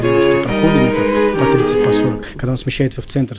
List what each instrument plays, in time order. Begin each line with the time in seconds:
0.00 cello C#3, viola F4, violin G#4 C#5
0.46 cello G3, viola D#4, violin A#4 D#5
0.91 cello G#3, violin B4
1.14 violin G#4
1.31 cello D#3, viola C#4, violin G4 A#4
1.55 viola B3, violin G#4
1.77 cello G#2, violin D#4